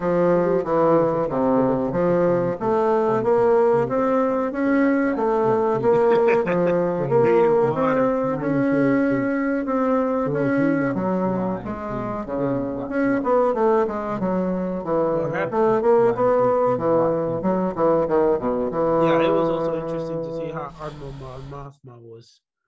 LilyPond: \new Staff \with { instrumentName = "bassoon" } { \time 4/4 \tempo 4 = 93 f4 e4 c4 f4 | a4 ais4 c'4 cis'4 | a4 ais4 f4 ais4 | c'4 cis'2 c'4 |
cis'4 fis4 gis4 cis4 | cis'8 b8 a8 gis8 fis4 e4 | a8 ais8 b4 e4 fis8 e8 | dis8 b,8 e2. | }